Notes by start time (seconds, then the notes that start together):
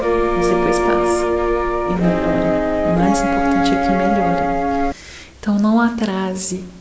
0.00 A#3 F4 A#4 D5
1.99 C4 D#4 G#4 D#5
2.96 C#4 F5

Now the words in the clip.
Mas depois passa e melhora. O mais importante é que melhora. Então não atrase